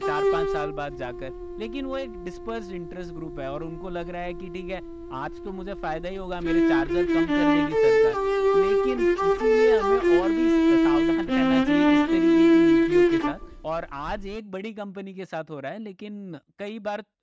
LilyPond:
\new Staff \with { instrumentName = "viola" } { \time 4/4 \tempo 4 = 144 g'2 f'2~ | f'1~ | f'1~ | f'2.~ f'8 e'8~ |
e'8 f'8 e'8 d'4 a'4 g'8~ | g'4. f'8 g'8 a'4 g'8 | f'8 e'2~ e'8 c'4 | d'4 e'2 f'8 e'16 d'16 | }